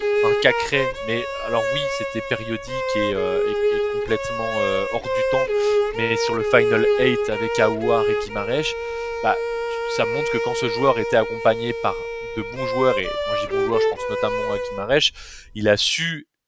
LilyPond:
\new Staff \with { instrumentName = "violin" } { \time 4/4 \tempo 4 = 129 gis'4 ais'8 c''8 cis''2~ | cis''4.~ cis''16 c''4 gis'4~ gis'16~ | gis'8. cis''2 c''4 gis'16~ | gis'8. ais'4 gis'2 ais'16~ |
ais'8. gis'4 ais'2~ ais'16~ | ais'1~ | ais'2. c''4 | d''4 g'8 a'8 b'2 | }